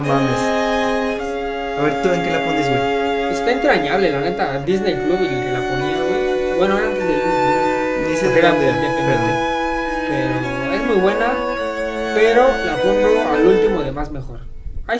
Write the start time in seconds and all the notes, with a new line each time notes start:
0.00 C4 G#4 D#5 G#5
1.17 C#4 C#5 F5
4.68 D4 F#4 F#5
5.79 B4
6.96 D#4 A5
8.12 E4 G#5
9.85 D#4
10.42 C#4 C#5
10.99 B3
11.57 A3 F#5
12.74 B3 D#4 B4
13.30 A4